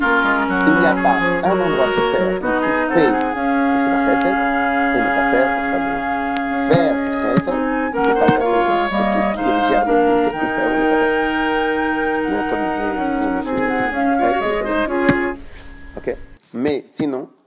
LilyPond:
<<
  \new Staff \with { instrumentName = "flute" } { \time 4/4 \tempo 4 = 125 ais'4. b'8 cis''2~ | cis''4 dis''4 fis''4 f''4~ | f''1~ | f''2~ f''8 dis''4 gis''8~ |
gis''8 fis''4 f''4 dis''4 f''8~ | f''4. g''2~ g''8~ | g''4. fis''2~ fis''8 | gis''8 fis''8 f''4 dis''4 cis''4 | }
  \new Staff \with { instrumentName = "oboe" } { \time 4/4 f'4 fis'4 gis'4 ais'4~ | ais'4 fis'8 gis'8 a'8 gis'4.~ | gis'1~ | gis'1~ |
gis'8 ais'8 c''8 cis''2 c''8~ | c''8 ais'2.~ ais'8~ | ais'1 | gis'4. cis''4 c''8 gis'4 | }
  \new Staff \with { instrumentName = "clarinet" } { \time 4/4 cis'2. fis'4~ | fis'4 dis'2 cis'4~ | cis'1~ | cis'2.~ cis'8 dis'8~ |
dis'8 cis'8 dis'8 f'4 ais4 dis'8~ | dis'8 d'4 dis'2~ dis'8~ | dis'1~ | dis'4 cis'8 f'16 fis'16 gis'8 dis'8 f'4 | }
  \new Staff \with { instrumentName = "bassoon" } { \time 4/4 ais8 gis8 fis4. f8 fis8 gis8 | ais8 fis8 b4 c'4 cis'4~ | cis'4 cis2.~ | cis4. cis'2 c'8~ |
c'8 ais4. gis8 g4 gis8~ | gis8 ais4 dis2~ dis8~ | dis2 dis'4 cis'4 | c'4 cis'4 gis4 cis'4 | }
>>